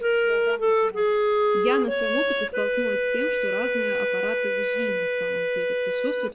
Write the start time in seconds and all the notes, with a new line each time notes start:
0.00 A#4
0.59 A4
0.94 G#4
1.87 C#5
2.52 B4